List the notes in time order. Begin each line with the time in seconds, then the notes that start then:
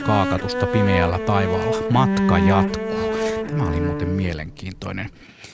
0.00 C#4
0.40 B3
1.13 A3
1.95 G3
2.68 A3
3.46 D3